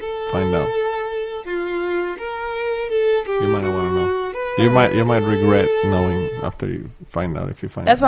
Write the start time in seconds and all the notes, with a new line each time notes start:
0.00 A4
1.45 F4
2.18 A#4
2.89 A4
3.26 G4
3.62 F#4
4.33 B4
5.07 A4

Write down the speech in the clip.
find out. You might not want to know. You might you might regret knowing after you find out if you find That's out.